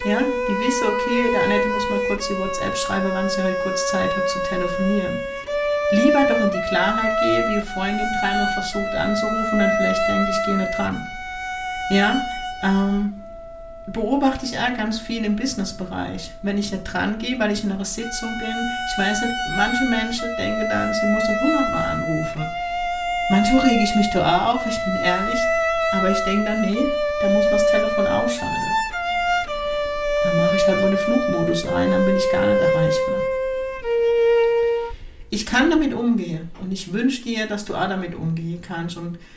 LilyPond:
\new Staff \with { instrumentName = "violin" } { \time 4/4 \tempo 4 = 55 b'2 cis''2~ | cis''4 d''4 e''4 fis''4 | e''2 fis''2 | e''1~ |
e''8 fis''2 e''4.~ | e''8 f''2 e''4.~ | e''8 d''4. a''8 f''8 d''4~ | d''4 c''2 ais'4 | }